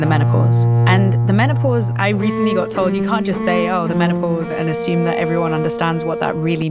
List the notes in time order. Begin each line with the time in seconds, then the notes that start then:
0.00 A#2
2.20 A3
2.78 G3
3.34 A3
3.87 F3
4.43 A#3